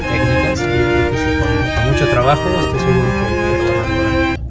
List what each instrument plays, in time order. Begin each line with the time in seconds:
0.00 cello C4, viola D#4, violin C5 G#5
0.55 cello D4, viola F4, violin A#4 F5
1.11 cello D#4, viola D#4, violin G5
1.40 viola D4
1.65 viola D#4, violin D#5
1.91 viola F4, violin D5 G#5
2.18 cello D#3, viola G4, violin D#5 A#5
2.74 cello F3, violin C5 G#5
3.01 cello G3
3.28 cello G#3, viola F4
3.56 cello A#3
3.82 cello C4, viola E4, violin G5